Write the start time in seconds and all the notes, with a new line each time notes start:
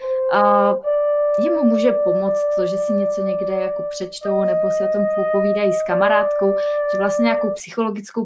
0.00 C5
0.83 D5
4.21 D#5
5.90 D5